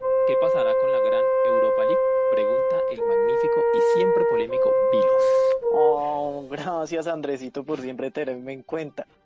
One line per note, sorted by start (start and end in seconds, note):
0.00 2.98 C5
2.98 4.48 A#4
4.49 5.61 C5
5.62 5.99 A#4